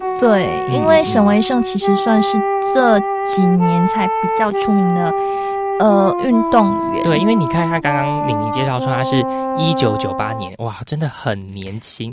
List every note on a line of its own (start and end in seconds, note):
0.00 1.79 F#4
1.79 3.57 G4
3.57 4.47 A4
4.49 5.83 G4
5.84 6.27 F4
6.27 7.80 E4
7.80 8.70 D4
8.74 10.50 C4